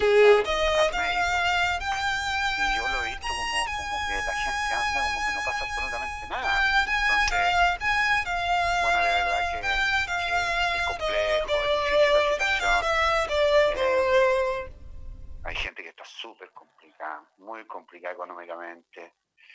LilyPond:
\new Staff \with { instrumentName = "violin" } { \time 4/4 \tempo 4 = 131 gis'4 dis''4 f''2 | g''2. ais''4 | gis''1~ | gis''2 g''4 gis''4 |
f''4 gis''4 f''2~ | f''4 g''4 f''2 | dis''4 d''2 g''8 f''8 | e''4 d''4 c''2 | }